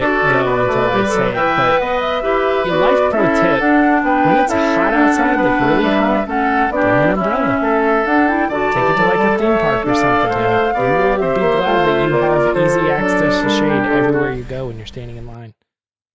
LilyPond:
<<
  \new Staff \with { instrumentName = "flute" } { \time 4/4 \tempo 4 = 134 d''2. g''4 | fis''8 e''4. d''4 e''4 | fis''4 g''4 e''4 fis''4~ | fis''4 e''4 fis''4 d''4 |
e''2 fis''8 g''8 a''4~ | a''4 e''4 f''2~ | f''4 e''4 f''8 e''8 d''4 | c''4 d''4 ais'4 a'4 | }
  \new Staff \with { instrumentName = "oboe" } { \time 4/4 a'4 b'2 e''4 | dis''4 b'2 a'4~ | a'4 b'4 a'2 | b'2 a'4 g'4 |
e'4 a'2 d''4~ | d''4 cis''4 d''4 c''4 | d''4 c''2~ c''8 ais'8 | a'2~ a'8 g'4 fis'8 | }
  \new Staff \with { instrumentName = "clarinet" } { \time 4/4 fis'2 g'8 a'8 b'4~ | b'4 g'4 fis'4 e'4 | d'2 e'4 d'4~ | d'2 cis'4 d'4 |
cis'2 d'8 e'8 fis'8 g'8 | a'1 | g'2 f'2~ | f'4 d'2. | }
  \new Staff \with { instrumentName = "bassoon" } { \time 4/4 d'8 cis'8 b8 a8 g8 fis8 e4 | b4 e'4 b4 cis'4 | d'4 b4 cis'4 d'8 cis'8 | b8 a8 g4 a4 b4 |
cis'4 a4 d'4 d8 e8 | fis8 g8 a4 d'4 a4 | b4 c'8 ais8 a4 ais4 | f4 fis4 g4 d4 | }
>>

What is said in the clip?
it go until I say it. But your life pro tip: when it's hot outside, like really hot, bring an umbrella. Take it to like a theme park or something. Yeah, You will be glad that you have easy access to shade everywhere you go when you're standing in line.